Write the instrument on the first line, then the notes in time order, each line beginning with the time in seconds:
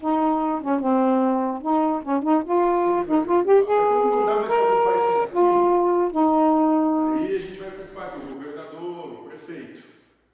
saxophone
0.00 D#4
0.61 C#4
0.79 C4
1.61 D#4
2.02 C#4
2.22 D#4
2.44 F4
3.05 D#4
3.25 F4
3.44 G4
3.64 G#4
4.47 A#4
5.30 F4
6.11 D#4